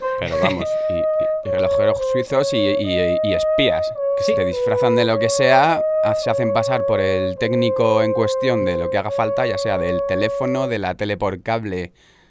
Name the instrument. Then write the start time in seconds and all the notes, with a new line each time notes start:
horn
0.00 C5
0.30 C#5
0.59 D#5
1.44 C#5
1.98 C5
2.27 C#5
2.84 D#5
3.95 C#5
4.51 B4
5.07 C#5
5.67 D#5
6.22 C#5
7.36 C5
9.05 C#5